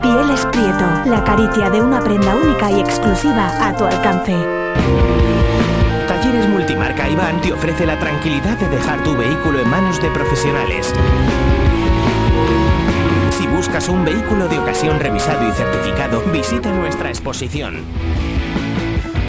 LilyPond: <<
  \new Staff \with { instrumentName = "flute" } { \time 4/4 \tempo 4 = 112 d''8 c''8 ais'4 c''4 d''4 | dis''4 f''4 g''4 f''4 | dis''4 d''2 g''4~ | g''4 ais''4 gis''2~ |
gis''2 ais''2 | gis''2 ais''2 | gis''2. fis''4 | f''4 dis''2 cis''4 | }
  \new Staff \with { instrumentName = "oboe" } { \time 4/4 f'4 g'4 f'2 | c''4 ais'2 c''4 | a'4 ais'2.~ | ais'2 c''2 |
cis''1 | dis''4 cis''2.~ | cis''2 gis'4 ais'8 c''8 | cis''2~ cis''8 c''8 gis'4 | }
  \new Staff \with { instrumentName = "clarinet" } { \time 4/4 ais8 c'8 d'4 c'4 ais8 d'8 | g'4 f'4 dis'8 d'8 c'4 | f'2. dis'4~ | dis'1 |
f'2 fis'2~ | fis'4 f'4 fis'2 | f'2 dis'8 f'8 fis'4 | gis'4 ais'4 gis'8. fis'16 f'4 | }
  \new Staff \with { instrumentName = "bassoon" } { \time 4/4 ais8 a8 g4 a4 ais4 | c'4 d'4 dis'4 a4 | f4 ais4 ais,4 dis4~ | dis4 g4 gis2 |
cis'2 fis8 gis8 ais4 | b4 cis'4 fis8 gis8 ais8 fis8 | cis'2 c'4 ais4 | gis4 fis4 gis4 cis4 | }
>>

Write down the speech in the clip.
Pieles Prieto, la caricia de una prenda única y exclusiva a tu alcance. Talleres Multimarca Iván te ofrece la tranquilidad de dejar tu vehículo en manos de profesionales. Si buscas un vehículo de ocasión revisado y certificado, visita nuestra exposición.